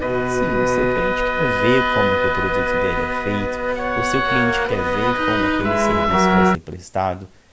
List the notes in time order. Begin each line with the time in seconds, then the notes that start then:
0.00 B2 F#4 B4 D#5
0.98 B3
3.74 C#5 F#5
4.24 A#3
4.67 B3 B4 D#5
5.16 D#4
5.61 G#3 E4 E5
6.11 F#3 F#4 A#4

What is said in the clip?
Sim, o seu cliente quer ver como que o produto dele é feito, o seu cliente quer ver como aquele serviço vai ser prestado.